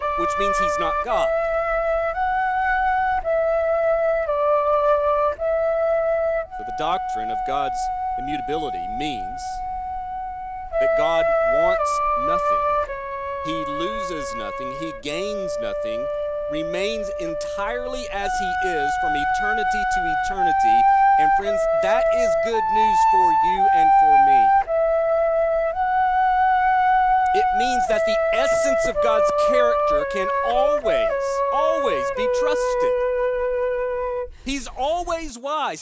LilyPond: \new Staff \with { instrumentName = "flute" } { \time 4/4 \tempo 4 = 56 d''4 e''4 fis''4 e''4 | d''4 e''4 fis''2~ | fis''2 e''4 d''4 | cis''2 d''2~ |
d''4 fis''2 g''4 | e''4 a''4 g''4 e''4 | fis''2 e''4 d''4 | cis''8 d''16 e''16 cis''4 b'2 | }